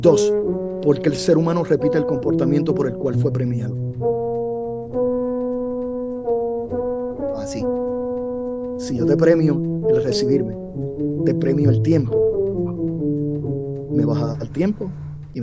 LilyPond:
\new Staff \with { instrumentName = "tuba" } { \time 4/4 \tempo 4 = 134 gis4 fis2. | b4 e4 fis4 b,4~ | b,4 ais2 b4~ | b2 ais4 b4 |
cis'4 b2. | e2 a8 gis8 fis4 | cis8 d8 e4 a,4 a8 g8 | f8 e8 d4 cis4 d4 | }